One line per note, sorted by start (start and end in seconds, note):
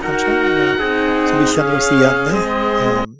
0.00 0.77 D#4
0.00 0.77 F#4
0.00 0.78 A#4
0.00 1.55 F#5
0.77 1.54 C4
0.77 1.54 D#4
0.77 3.05 G#4
1.54 2.31 C#4
1.54 2.32 F5
2.31 3.05 G#3
2.31 3.05 C4
2.31 3.05 D#5